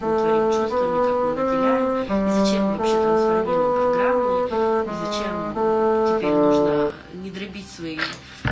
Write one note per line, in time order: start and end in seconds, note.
0.01 0.69 A3
0.69 1.35 B3
1.35 2.04 C4
2.08 2.77 G3
2.77 3.45 A3
3.45 4.48 B3
4.50 4.84 A3
4.85 5.54 G#3
5.54 6.20 A3
6.20 6.89 D3